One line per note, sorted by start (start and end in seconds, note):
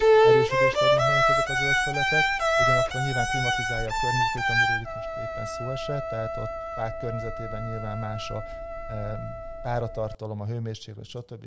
0.00 0.48 A4
0.49 0.73 C5
0.75 0.98 D5
0.98 1.46 E5
1.46 1.93 F#5
1.93 2.39 G5
2.39 2.87 E5
2.90 3.87 F#5
3.89 4.37 A5
4.37 4.84 G5
4.84 10.15 E5